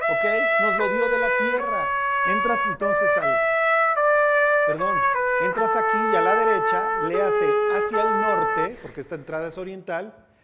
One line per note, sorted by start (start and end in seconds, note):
0.00 0.79 E5
0.79 1.58 B4
1.58 2.77 C#5
2.81 3.20 D5
3.21 3.95 E5
3.95 4.74 D5
4.78 5.14 C#5
5.14 5.53 B4
5.56 7.13 A4
7.13 7.92 G#4
7.92 8.71 A4